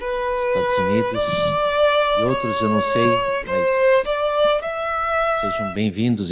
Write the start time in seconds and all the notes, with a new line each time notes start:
0.00 B4
1.14 D5
2.29 C#5
3.47 C5
4.04 D5
4.62 E5